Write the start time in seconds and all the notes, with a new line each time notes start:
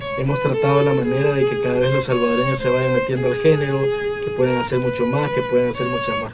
0.00 C#5
0.27 B4
0.52 A4
1.03 G#4
1.79 C5
2.09 C#5
2.59 C5
3.15 G#4
4.43 A#4
4.71 B4
5.74 C#5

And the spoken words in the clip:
hemos tratado la manera de que cada vez los salvadoreños se vayan metiendo al género, que pueden hacer mucho más, que pueden hacer muchas más